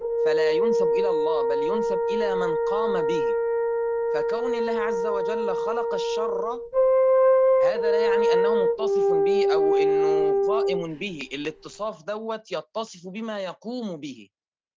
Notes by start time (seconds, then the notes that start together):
0.00 A#4
6.72 C5
7.74 A#4
8.78 G4